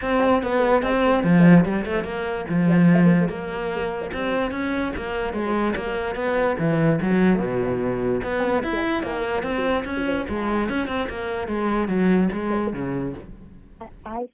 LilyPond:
\new Staff \with { instrumentName = "cello" } { \time 4/4 \tempo 4 = 146 c'4 b4 c'4 f4 | g8 a8 ais4 f2 | ais2 c'4 cis'4 | ais4 gis4 ais4 b4 |
e4 fis4 b,2 | b4 e'4 ais4 c'4 | cis'4 gis4 cis'8 c'8 ais4 | gis4 fis4 gis4 cis4 | }